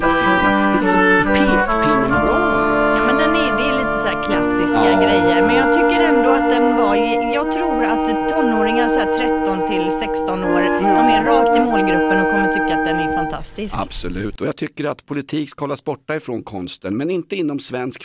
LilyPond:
<<
  \new Staff \with { instrumentName = "flute" } { \time 4/4 \tempo 4 = 144 b'2 a'4 b'4 | cis''4 d''2.~ | d''2.~ d''16 f''8.~ | f''1~ |
f''4.~ f''16 g''2~ g''16~ | g''1~ | g''4 gis''4 g''4 f''4 | g''1 | }
  \new Staff \with { instrumentName = "oboe" } { \time 4/4 g'2 a'4 g'8 fis'8 | e'4 f'2.~ | f'2. ais'4~ | ais'1~ |
ais'1~ | ais'1~ | ais'1~ | ais'1 | }
  \new Staff \with { instrumentName = "clarinet" } { \time 4/4 e'4 d'2. | a1~ | a2~ a16 d'4.~ d'16~ | d'1~ |
d'4.~ d'16 dis'2~ dis'16~ | dis'1~ | dis'4 f'4 dis'4. d'8 | dis'1 | }
  \new Staff \with { instrumentName = "bassoon" } { \time 4/4 e8 fis8 g4 fis4 g4 | a4 d2.~ | d2~ d16 ais,4 ais8.~ | ais1~ |
ais4.~ ais16 dis'2 dis16~ | dis1~ | dis4 d'4 dis'4 ais4 | dis1 | }
>>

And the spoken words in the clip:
där filmerna. Det är liksom det är pekpinnemoral ju. Ja men den är, det är lite så här klassiska Ja, grejer. Men ja. jag tycker ändå att den var, jag tror att tonåringar så här 13 till 16 år, de är rakt i målgruppen och kommer tycka att den är fantastisk. Absolut, och jag tycker att politik ska hållas borta ifrån konsten, men inte inom svensk